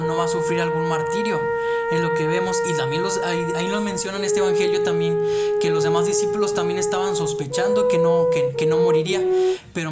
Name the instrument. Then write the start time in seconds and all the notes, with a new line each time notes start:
horn
0.00 A#4
4.13 G#4
7.50 B4
8.54 A#4
9.05 F#4